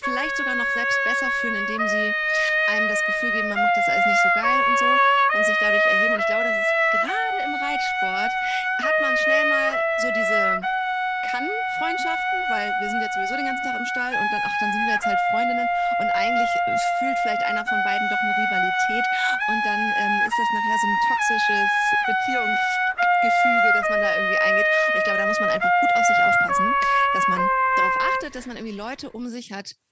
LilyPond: \new Staff \with { instrumentName = "trumpet" } { \time 4/4 \tempo 4 = 68 cis''2 dis''2 | f''4 cis''4 dis''4 e''4 | fis''2 dis''4 e''4 | fis''1 |
gis''4 f''2. | fis''2 gis''4 ais''4 | gis''4 fis''4 f''4 dis''4~ | dis''4 f''4 cis''4 c''4 | }